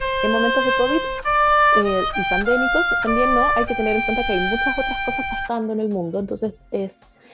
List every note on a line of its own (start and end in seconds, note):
0.00 1.22 C5
1.24 1.83 D5
1.83 2.13 D#5
2.13 2.44 G5
2.45 3.06 F5
3.06 3.67 D5
3.67 5.49 G5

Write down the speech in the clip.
en momentos de COVID eh, y pandémicos, también no hay que tener en cuenta que hay muchas otras cosas pasando en el mundo, entonces es,